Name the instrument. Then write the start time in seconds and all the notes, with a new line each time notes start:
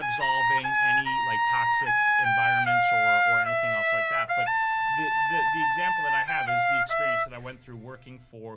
trumpet
0.00 G#5
0.20 A#5
0.62 G#5
1.04 A#5
1.85 G#5
2.25 G5
2.66 F5
3.45 E5
4.28 F5
4.46 A5
6.27 G5
6.47 F5
6.89 E5